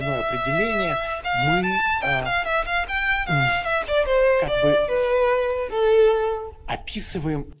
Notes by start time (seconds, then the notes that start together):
0.00 E5
1.24 F5
1.63 A5
2.01 G5
2.25 F5
2.45 E5
2.66 F5
2.88 G5
3.26 F5
3.63 E5
3.88 D5
4.06 C5
4.47 D5
4.88 B4
5.69 A4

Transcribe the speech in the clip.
иное определение, мы э, как бы описываем